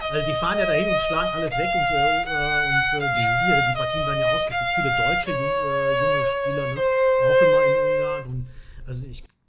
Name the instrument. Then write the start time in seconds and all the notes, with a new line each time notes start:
violin
0.00 D#5
1.50 F5
2.25 F#5
3.00 F5
3.75 D#5
4.50 F5
5.25 C#5
6.75 C5